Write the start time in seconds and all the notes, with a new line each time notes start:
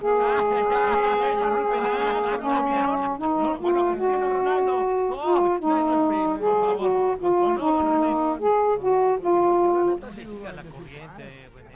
0.00 G#4
2.38 C#4
3.17 D#4
3.58 F4
3.96 F#4
5.21 F4
5.59 D#4
6.38 G#4
6.76 F#4
7.18 F4
7.58 D#4
8.38 G#4
8.79 F#4
9.20 F4